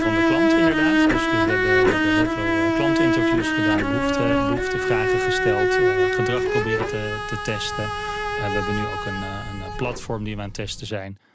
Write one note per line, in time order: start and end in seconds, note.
0.00 0.72 E4
0.72 1.10 D#4
1.13 1.48 E4
1.48 1.86 F#4
1.91 2.25 D#4
2.25 3.39 E4
3.40 3.78 D#4
3.81 4.56 C#4
4.56 6.46 F#4
6.46 6.61 G#4
6.61 6.80 A4
6.83 9.87 G#4